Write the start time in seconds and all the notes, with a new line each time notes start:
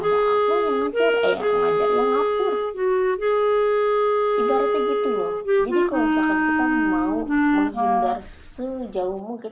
0.00 G#4
0.92 A#4
1.39 G#4
2.74 F#4
3.18 G#4
5.45 G4
5.68 F4
5.89 D#4
7.25 D4
7.73 A#3